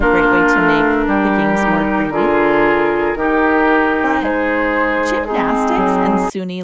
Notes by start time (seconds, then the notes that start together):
0.00 A#3 D4 F4 A#4
0.55 A3
1.06 G3 G4
1.61 D#4
2.09 D3 F4 G#4
3.15 D#3 D#4 G4
4.21 G#3 G#4 C5
5.25 C4 D#4 G#4
5.76 F#3